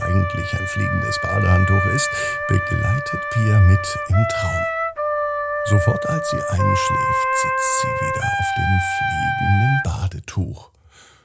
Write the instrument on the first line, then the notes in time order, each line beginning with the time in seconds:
trumpet
0.00 D5
4.11 E5
4.96 D5
6.58 C5
8.20 G5